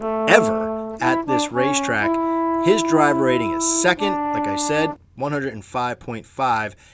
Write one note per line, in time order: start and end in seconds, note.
0.00 0.99 A3
0.99 1.24 E4
1.24 1.49 D4
1.51 1.98 C#4
1.98 3.95 E4
3.95 4.95 D4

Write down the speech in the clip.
ever at this racetrack. His driver rating is second, like I said, 105.5.